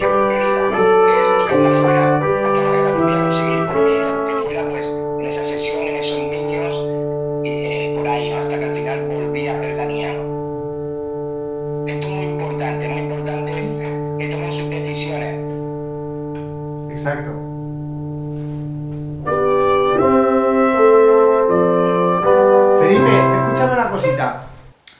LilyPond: <<
  \new Staff \with { instrumentName = "trumpet" } { \time 4/4 \tempo 4 = 81 d''1 | e''2 fis''2~ | fis''1~ | fis''1~ |
fis''1~ | fis''1~ | fis''2 d''4 e''4~ | e''4 d''2 c''4 | }
  \new Staff \with { instrumentName = "horn" } { \time 4/4 b'4 a'8 b'8 c''4 b'4~ | b'4 a'2.~ | a'1~ | a'1~ |
a'1~ | a'1~ | a'2 g'2 | a'2 g'2 | }
  \new Staff \with { instrumentName = "trombone" } { \time 4/4 g'4 a'4 g'8 fis'8 g'4~ | g'4 cis'4 d'2~ | d'1~ | d'1~ |
d'1~ | d'1~ | d'2. c'4~ | c'2 b4 e'4 | }
  \new Staff \with { instrumentName = "tuba" } { \time 4/4 g4 fis4 d4 g4 | e4 a4 d2~ | d1~ | d1~ |
d1~ | d1~ | d2 b4 c'4 | a4 f4 g4 c4 | }
>>